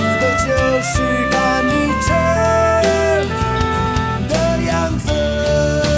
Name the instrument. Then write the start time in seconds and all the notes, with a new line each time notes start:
trumpet
0.00 E5
0.48 D5
0.71 E5
0.83 F5
0.94 D5
1.88 C5
2.35 A4
2.81 G4
3.29 A4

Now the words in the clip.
的就是看你吃的样子。